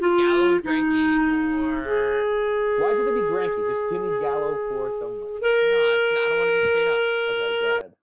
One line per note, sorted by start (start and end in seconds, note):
0.00 0.60 F4
0.63 1.81 D#4
1.81 5.41 G#4
5.42 7.81 A#4